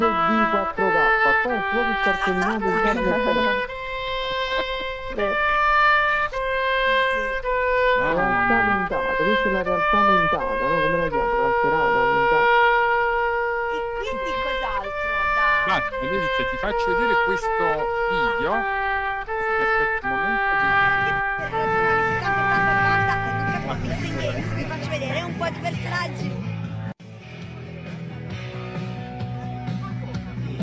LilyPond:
\new Staff \with { instrumentName = "oboe" } { \time 4/4 \tempo 4 = 81 e'4 a'4 g'4. a'8 | b'4 c''2 d''4~ | d''8 c''4. b'4 g'4 | c''4 d''4 c''4 ais'4~ |
ais'2. c''4 | d''4. c''4 ais'4 a'8 | ais'4 g'4 a'4 g'4~ | g'4 a'4 g'2 | }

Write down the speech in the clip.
3D, 4K, qua è proprio il cartone animato in carne e pelle. Vero. Sì. Mamma realtà mia. aumentata, questa è la realtà aumentata, no? Come la chiamano? Alterata, aumentata. E quindi cos'altro da... Basta, Letizia, ti faccio vedere questo video. Sì. Ti aspetto un momento. che- Siamo pronti per il raduno anni 70, 80, 90 a Luca Comics Games. Vi faccio vedere un po' di personaggi.